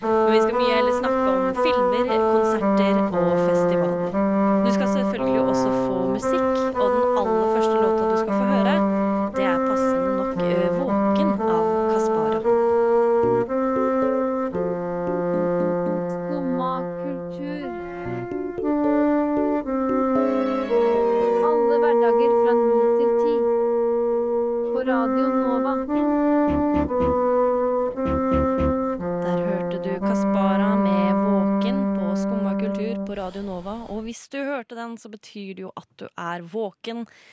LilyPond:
\new Staff \with { instrumentName = "bassoon" } { \time 4/4 \tempo 4 = 58 a8 b8 c'8 b8 a8 g8 f4 | g4 c4 c'8 b8 a4 | g4 c'4 f8 g8 a4 | ais4 c'4 f2~ |
f4 f'4 d'4 c'4 | ais1 | c'4 d'4 b4 c'4 | f4 g2. | }